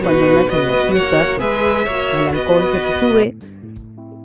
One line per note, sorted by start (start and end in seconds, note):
0.00 0.46 B2
0.00 0.48 D#4
0.00 0.48 F#4
0.00 0.49 B4
0.48 0.95 B3
0.48 1.38 F#4
0.48 0.95 B4
0.48 0.91 D#5
0.91 1.40 A#3
0.91 1.39 C#5
0.91 1.37 F#5
1.38 1.86 G#3
1.38 1.85 G#4
1.38 1.84 B4
1.38 2.32 E5
1.84 2.33 A#3
1.84 3.23 F#4
1.84 2.31 C#5
2.31 3.23 B3
2.31 3.23 B4
2.31 3.23 D#5